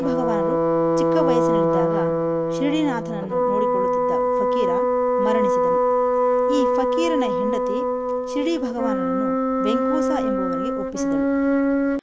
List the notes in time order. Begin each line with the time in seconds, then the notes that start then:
0.00 E3
3.28 B3
8.76 C4
10.92 C#4